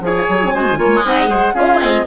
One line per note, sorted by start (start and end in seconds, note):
0.00 0.25 F3
0.00 0.53 G#4
0.00 0.53 C#5
0.00 1.05 G#5
0.28 0.53 F#3
0.53 0.78 G#3
0.53 0.75 F#4
0.53 0.78 C5
0.75 1.03 A#3
0.75 1.01 F4
0.75 1.04 C#5
1.04 1.27 C4
1.04 1.26 D#4
1.04 1.29 D#5
1.04 1.54 F#5
1.26 1.53 G#3
1.26 1.52 G#4
1.26 1.53 C5
1.53 1.79 C#4
1.53 2.05 F4
1.53 2.04 G#4
1.53 1.80 F5
1.80 2.06 C4
1.80 2.06 D#5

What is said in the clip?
processo longo, mas ou é ir